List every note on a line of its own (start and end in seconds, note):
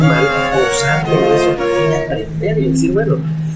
0.00 0.26 C#4
0.00 0.55 G#4
0.00 1.04 C#5
0.00 0.51 F5
0.27 0.53 C4
0.51 1.05 A#3
0.51 1.05 A#4
0.51 0.77 F#5
0.77 1.03 F5
1.05 1.54 A3
1.05 2.09 F4
1.05 1.56 C5
1.05 1.57 D#5
1.54 2.06 A#3
1.54 2.08 A#4
1.54 2.10 C#5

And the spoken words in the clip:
mal, gozarte en eso también y aprender y decir, bueno,